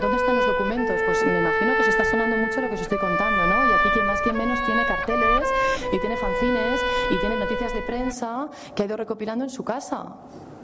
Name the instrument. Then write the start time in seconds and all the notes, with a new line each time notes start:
oboe
0.00 B4
0.76 A4
2.90 D5
4.33 C#5
5.08 D5
5.41 C5
5.81 B4